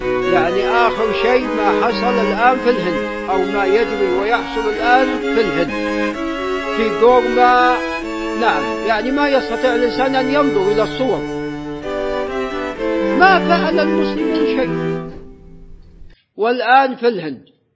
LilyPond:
<<
  \new Staff \with { instrumentName = "violin" } { \time 4/4 \tempo 4 = 127 b'8 cis''8 dis''4 cis''4 b'4 | cis''4 c''2 f''4~ | f''4 fis''2 f''4 | gis''4 e''2 fis''4 |
gis''4 a''2 fis''4~ | fis''1~ | fis''4 d''4 e''4 c''4 | d''4 b'4 a'4 g'4 | }
  \new Staff \with { instrumentName = "violin" } { \time 4/4 fis'4 b'4. ais'8 dis'4 | ais'4 gis'2.~ | gis'4 ais'4 gis'2 | c''4 cis''2 b'4~ |
b'4 cis''2 a'4~ | a'1~ | a'4 g'2 a'4~ | a'4 g'4 e'2 | }
  \new Staff \with { instrumentName = "viola" } { \time 4/4 dis'8 e'8 fis'4 g'4 gis'4 | dis'2. cis'4~ | cis'2 dis'4 cis'4 | dis'4 e'8 fis'8 gis'4 fis'4 |
e'2. d'4~ | d'1~ | d'2 c'8 d'8 e'4 | d'2 c'4 b4 | }
  \new Staff \with { instrumentName = "cello" } { \time 4/4 b,4 b4 ais4 gis4 | g4 gis2 cis'4 | b4 ais4 c'4 cis'4 | gis4 cis'2 dis'4 |
e'4 a2 d'4~ | d'4 d2.~ | d4 b4 c'8 b8 a8 g8 | fis4 g4 a4 e4 | }
>>